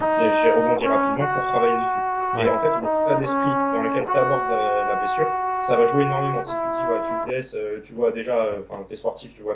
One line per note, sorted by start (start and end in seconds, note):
0.00 0.80 D#4
0.83 1.19 C#4
1.19 2.41 F#4
2.44 2.83 E4
2.83 3.22 D#4
3.22 4.04 C#4
4.07 6.47 F#4
6.47 7.28 E4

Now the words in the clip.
j'ai rebondi rapidement pour travailler dessus. Et en fait, l'état d'esprit dans lequel tu abordes la, la blessure, ça va jouer énormément. Si tu dis, ouais, tu blesses, euh, tu vois déjà, enfin, t'es sportif, tu vois